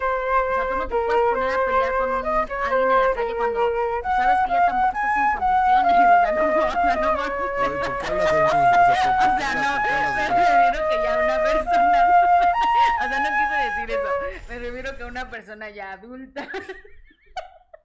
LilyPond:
\new Staff \with { instrumentName = "flute" } { \time 4/4 \tempo 4 = 134 c''2 ais'4 c''4~ | c''4 dis''8 cis''8 c''4 ais'4~ | ais'4 fis''4 f''8 fis''8 gis''4 | fis''4 f''4 dis''4 f''8 dis''8 |
cis''2 dis''4 f''4 | fis''4 gis''2 f''4 | dis''2 f''2 | ais''4 gis''2 cis''4 | }